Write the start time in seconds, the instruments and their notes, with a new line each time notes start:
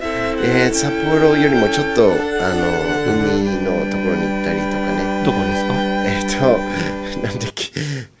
0.00 cello C4, viola E4, violin A4 E5
0.37 violin F#5
0.70 cello C#4, violin G5
2.06 cello D4, viola D4, violin F#5
2.75 cello D3
3.40 cello G3, violin B4 G5